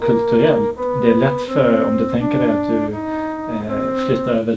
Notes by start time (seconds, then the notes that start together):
0.00 A#3
0.75 B3
1.46 C4
2.19 D4
2.91 D#4
3.68 C4